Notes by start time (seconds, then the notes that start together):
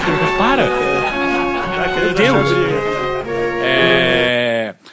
0.00 F#3 F#4 C#5 A5
0.58 B3 D#5 G#5
1.09 C#4 F4 C#5
1.64 F#3 F#4 F#5
1.92 C5
2.15 C#3 G#4 C#5 F5
2.69 G#3 C5 D#5
2.97 F#4
3.23 A#3 F4 A#4 C#5
3.76 F3 G#4
4.03 F#3 A#4